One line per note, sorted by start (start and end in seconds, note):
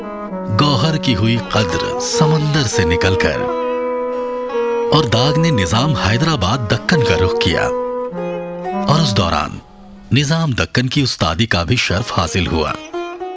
0.00 0.29 G#3
0.29 1.49 F#3
1.50 2.10 B3
2.11 2.38 A#3
2.38 2.68 G#3
2.71 3.30 A#3
3.30 4.50 B3
4.51 5.09 A#3
5.09 5.69 B3
5.71 6.30 F#3
6.30 6.90 G#3
6.90 7.50 A#3
7.50 8.10 B3
8.10 8.70 F3
8.71 9.31 G3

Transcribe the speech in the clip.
गौहर की हुई कद्र समंदर से निकलकर और दाग ने निज़ाम हैदराबाद दक्कन का रुख किया। और उस दौरान निज़ाम दक्कन की उस्तादी का भी शर्फ हासिल हुआ।